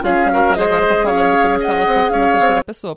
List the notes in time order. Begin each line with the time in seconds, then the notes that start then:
0.00 C#4 F4 G#4 F5
0.30 F#4 A#4
0.54 G#3 G#4 C5 D#5
1.05 C#4 C#5 F5
1.59 D#5 F#5
1.87 C4
2.09 C#4 C#5 F5
2.39 C4